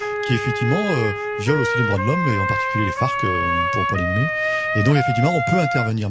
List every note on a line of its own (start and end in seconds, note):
0.00 1.46 G#4
1.46 1.95 A#4
1.97 2.95 C5
2.95 3.93 C#5
3.93 4.92 D#5
4.93 5.91 F5